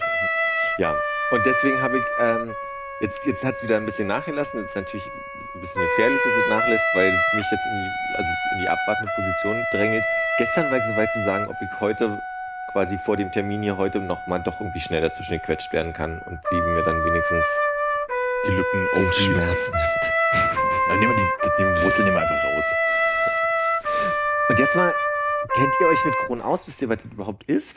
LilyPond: \new Staff \with { instrumentName = "trumpet" } { \time 4/4 \tempo 4 = 73 e''4 d''2 cis''4~ | cis''2. b'4 | e''4 fis''2 e''4~ | e''2 fis''2~ |
fis''1 | d''2 b'2 | e''4 c''4 d''4 e''4~ | e''4 d''2 c''4 | }